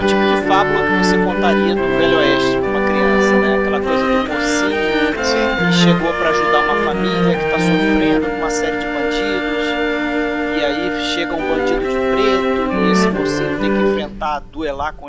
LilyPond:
<<
  \new Staff \with { instrumentName = "oboe" } { \time 4/4 \tempo 4 = 137 b'4 a'2 b'4 | c''2 d''2~ | d''8. dis''4 f''4 g''4 f''16~ | f''4~ f''16 dis''8 d''2 dis''16~ |
dis''8. g''2 f''4~ f''16~ | f''1~ | f''2 g''8 f''8 e''4~ | e''4 d''4 c''4 b'4 | }
  \new Staff \with { instrumentName = "horn" } { \time 4/4 g'4 fis'4 a'4 g'4~ | g'1~ | g'4.~ g'16 ais'2 c''16~ | c''8. ais'8 a'8 ais'2~ ais'16~ |
ais'1~ | ais'1~ | ais'2 g'2~ | g'4 a'4 g'8 fis'8 g'4 | }
  \new Staff \with { instrumentName = "cello" } { \time 4/4 d'1 | e'2 b2~ | b8. c'4 d'4 dis'8 d'8 c'16~ | c'8. f'2. ais16~ |
ais8. dis'2 d'4~ d'16~ | d'1~ | d'2. c'4~ | c'4. a8 d'2 | }
  \new Staff \with { instrumentName = "cello" } { \time 4/4 g4 d4 fis4 g4 | c2 g2~ | g8. c'4 ais4 dis'4 a16~ | a8. f4 ais4. gis8 fis16~ |
fis16 f8 dis8 f8 g8 dis8 ais4~ ais16~ | ais1~ | ais2 b4 c'4~ | c'4 fis4 d4 g4 | }
>>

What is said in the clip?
um tipo de fábula que você contaria do Velho Oeste para uma criança, né? Aquela coisa do mocinho Sim. que chegou para ajudar uma família que está sofrendo com uma série de bandidos. E aí chega um bandido de preto e esse mocinho tem que enfrentar, duelar com